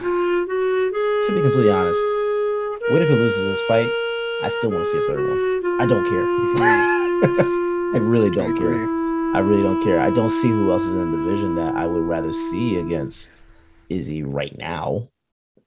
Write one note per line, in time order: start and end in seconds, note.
0.00 0.46 F4
0.46 0.91 F#4
0.91 2.78 G#4
2.80 4.67 A#4
4.67 5.14 G#4
5.14 5.61 F#4
5.61 8.42 F4
8.42 13.11 E4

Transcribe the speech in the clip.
to be completely honest, Whitaker loses this fight, I still want to see a third one. I don't care. Mhm. I really don't care. I really don't care. I don't see who else is in the division that I would rather see against Izzy right now.